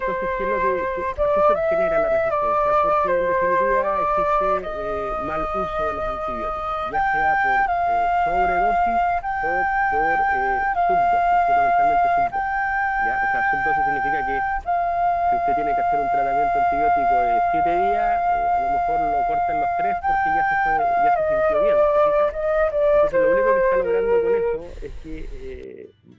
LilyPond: \new Staff \with { instrumentName = "flute" } { \time 4/4 \tempo 4 = 78 c''4. d''8 e''4 d''4 | c''4 d''4 dis''2~ | dis''4 g''4 f''2 | g''2 f''2 |
g''2. f''4~ | f''1~ | f''2 g''4 f''8 dis''8 | d''4 dis''8 d''8 c''4 ais'4 | }